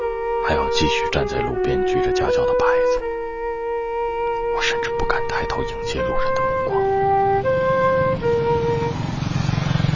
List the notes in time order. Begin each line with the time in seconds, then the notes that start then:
0.00 A#4
1.13 G#4
1.51 F#4
2.25 B4
3.00 A#4
5.96 C5
6.68 G4
7.43 C5
8.21 A#4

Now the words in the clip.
还要继续站在路边举着家教的牌子，我甚至不敢抬头迎接路人的目光。